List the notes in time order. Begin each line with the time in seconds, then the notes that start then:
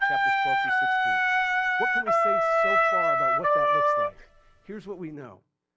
0.00 G5
0.67 F#5
2.06 E5
3.43 D5